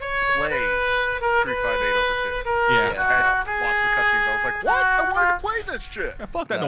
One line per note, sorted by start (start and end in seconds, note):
0.00 0.49 C#5
0.50 1.21 B4
1.21 1.45 A#4
1.46 2.44 B4
2.45 2.93 A#4
2.96 3.45 F#4
3.46 4.65 G#4
4.65 5.14 F#4
5.14 5.39 F4